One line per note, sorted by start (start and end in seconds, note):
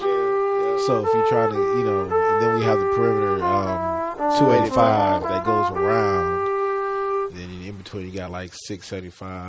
0.00 1.03 G4
1.03 1.54 A4
1.54 2.06 G4
2.10 2.62 A4
2.62 3.40 G4
3.40 3.65 F4
3.65 4.17 E4
4.18 4.69 D4
4.69 4.94 C4
4.94 5.20 D4
5.23 5.45 E4
5.45 5.71 F4
5.75 7.31 G4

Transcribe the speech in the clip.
Yeah, yeah. So if you're trying to, you know, and then we have the perimeter um, 285. 285 that goes around. And then in between, you got like 675